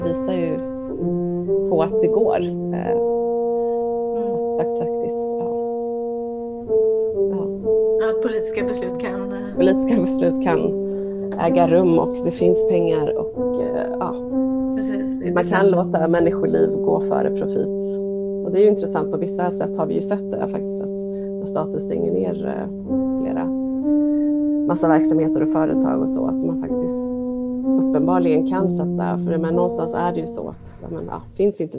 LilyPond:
\new Staff \with { instrumentName = "tuba" } { \time 4/4 \tempo 4 = 63 c'4 f8 g8 a8 f8 ais4~ | ais2. a8 g8 | a4 b4 c'4 g4 | c'8 b8 a4 b4 c'4 |
f4 g2.~ | g1 | c'4 d'4 dis'4 c'4 | b4 c'4 f4 ais4 | }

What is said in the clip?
visar ju på att det går. Eh, mm. Att faktiskt, ja. ja. Att politiska beslut kan... Eh, politiska beslut kan äga rum och det finns pengar och eh, ja, Precis. man kan låta människoliv gå före profit. Och det är ju intressant, på vissa sätt har vi ju sett det faktiskt, att när staten stänger ner eh, flera massa verksamheter och företag och så, att man faktiskt uppenbarligen kan sätta, för men någonstans är det ju så att men, ja, finns inte